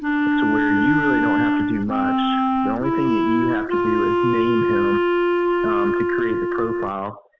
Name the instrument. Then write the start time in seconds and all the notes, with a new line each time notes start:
clarinet
0.00 D4
1.86 C4
2.80 E4
3.67 F4